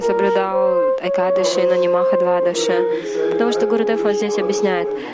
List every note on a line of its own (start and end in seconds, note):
0.00 0.48 A#4
0.51 1.01 C5
1.02 1.52 C#5
1.52 2.53 C5
2.53 3.02 A#4
3.02 5.02 G#4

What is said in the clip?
соблюдал Акадыши, но не Махадвадаши. Потому что Гурудев вот здесь объясняет,